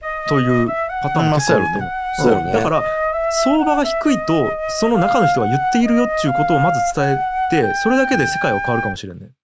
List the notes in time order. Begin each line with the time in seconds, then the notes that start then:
0.01 D#5
0.66 E5
0.89 F#5
1.37 G#5
1.79 F#5
2.70 D#5
3.12 E5
3.57 F#5
3.83 E5
4.03 D#5
4.92 F5
5.37 F#5
5.82 D#5
6.26 F5
6.94 F#5
7.61 G5